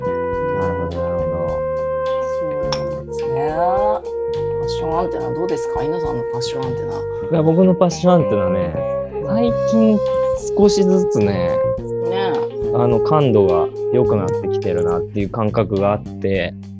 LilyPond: \new Staff \with { instrumentName = "horn" } { \time 4/4 \tempo 4 = 127 b'2 c''2~ | c''2~ c''8 ais'4 c''8~ | c''8 ais'2.~ ais'8~ | ais'1~ |
ais'4 c''4. cis''8. gis'16 cis''8~ | cis''4 c''4 gis'2 | c''4 ais'4. gis'4. | g'4 gis'4 ais'8 g'8 gis'4 | }